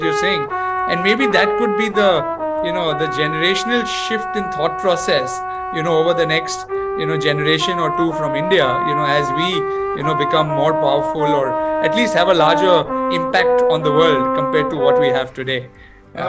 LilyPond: \new Staff \with { instrumentName = "trombone" } { \time 4/4 \tempo 4 = 126 gis'4 fis'4. gis'16 a'16 gis'4 | fis'8 e'8 dis'4 fis'2~ | fis'1~ | fis'2 g'2 |
f'4 dis'4 f'2 | g'4 f'4 dis'4. d'8 | dis'2 d'4 c'4 | b4 c'2 b4 | }